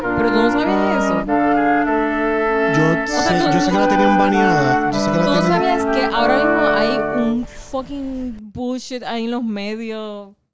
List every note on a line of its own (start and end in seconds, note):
0.00 0.63 A#2
0.00 0.93 D4
0.00 0.60 F4
0.00 0.61 A#4
0.60 1.25 G3
0.60 1.22 A#4
0.60 1.24 D#5
0.93 1.24 C#4
1.24 1.85 D3
1.24 2.46 D4
1.24 1.55 A4
1.24 1.84 F5
1.55 1.85 G#4
1.84 3.06 A3
1.84 3.68 A4
1.84 3.07 E5
2.46 3.08 C#4
3.06 3.37 D4
3.06 5.52 D4
3.06 3.71 F#5
3.41 3.68 C#4
3.68 4.29 B3
3.68 4.30 B4
3.68 4.32 G5
4.31 4.91 A3
4.31 4.93 F#4
4.31 4.90 F#5
4.90 5.51 G3
4.90 5.52 B4
4.90 6.13 E5
5.51 6.12 A3
5.51 6.13 C#4
5.51 5.83 A4
5.86 6.11 G4
6.11 7.39 D3
6.11 7.35 A3
6.11 7.34 F#4
6.11 7.37 D5